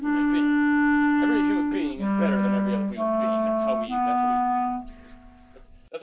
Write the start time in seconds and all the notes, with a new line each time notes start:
0.00 D4
1.95 G3
2.95 A3
3.87 B3